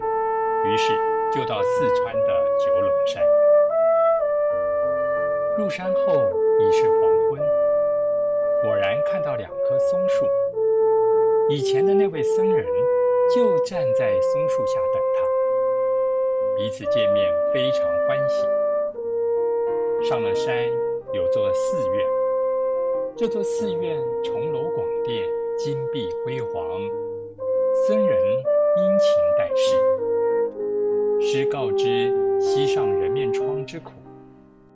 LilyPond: \new Staff \with { instrumentName = "horn" } { \time 4/4 \tempo 4 = 57 a'4. b'8 cis''4 d''8 e''8 | d''4. cis''8 a'4 d''4~ | d''4 cis''4 a'4 g'8 a'8 | b'4 c''2. |
d''2 ais'2 | c''2 ais'2~ | ais'2 c''4 d''4 | c''8 ais'8 gis'4 g'2 | }